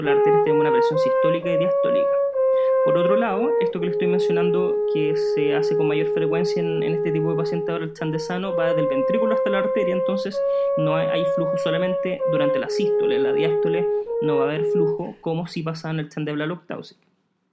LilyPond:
\new Staff \with { instrumentName = "horn" } { \time 4/4 \tempo 4 = 128 gis'4 ais'4 c''4 cis''4~ | cis''4 c''2 ais'4 | gis'1~ | gis'1~ |
gis'4 ais'4 c''2~ | c''2 cis''2~ | cis''2 c''4 gis'4~ | gis'2 ais'4 gis'4 | }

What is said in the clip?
La arteria tiene una presión sistólica y diastólica. Por otro lado, esto que le estoy mencionando, que se hace con mayor frecuencia en, este tipo de pacientes ahora, el chandesano, va desde el ventrículo hasta la arteria, entonces no hay, flujo solamente durante la sístole, la diástole no va a haber flujo como si pasaba en el chan de Blalock-Taussig.